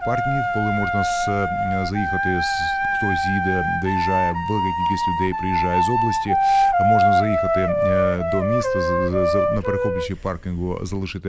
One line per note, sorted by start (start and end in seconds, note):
0.00 1.92 F5
1.93 3.84 G5
3.84 4.32 A5
4.33 5.29 A#5
5.30 6.26 A5
6.26 6.72 G5
6.72 7.20 F5
7.20 7.67 E5
7.67 8.15 D5
8.18 8.40 E5
8.40 8.63 D5
8.63 9.11 C5
9.11 9.59 D5
9.62 10.10 B4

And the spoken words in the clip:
паркінгів, коли можна е, заїхати з хтось їде, доїжджає, велика кількість людей приїжджає з області. Можна заїхати е, до міста з- на перехоплюючий паркінгу, залишити